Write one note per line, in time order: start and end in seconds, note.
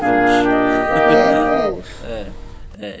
0.00 0.87 A#2
0.00 0.85 D4
0.00 0.43 G#4
0.00 0.43 F5
0.43 1.70 G4
0.43 1.74 D#5
0.86 1.73 D#3
0.86 1.70 A#3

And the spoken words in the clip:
20. Meu É, Deus. É. É,